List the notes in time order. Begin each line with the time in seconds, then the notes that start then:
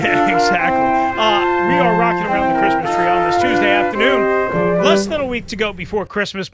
0.00 D4 F4 A4 F5
0.27 F4 A#4
0.57 C4 E4 C5 G5
1.14 F4 A5
1.68 F3
2.27 C4 E4 G5
2.54 A#4
2.82 D#4 F4 A4 F5
3.39 D4 B4
3.93 C4 G4 C5 D#5
4.51 F3 G#4 D5
4.77 G3 G4 B4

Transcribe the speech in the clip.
exactly. Uh, we are rocking around the Christmas tree on this Tuesday afternoon. Less than a week to go before Christmas.